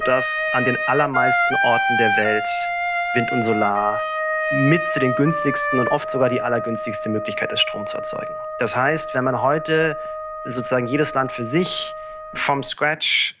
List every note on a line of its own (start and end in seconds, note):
0.00 1.10 D#5
1.13 1.51 F5
1.51 2.24 G5
2.24 3.74 F5
3.74 5.24 D#5
5.24 5.98 D5
5.98 12.73 D#5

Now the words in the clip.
dass an den allermeisten Orten der Welt Wind und Solar mit zu den günstigsten und oft sogar die allergünstigste Möglichkeit ist, Strom zu erzeugen. Das heißt, wenn man heute sozusagen jedes Land für sich vom Scratch